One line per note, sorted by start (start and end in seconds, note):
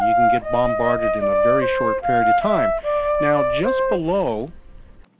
0.00 0.40 F5
0.41 1.20 D#5
1.20 1.60 D5
1.60 2.00 C5
2.01 2.41 F5
2.41 2.81 E5
2.83 3.62 D5
3.62 4.02 C5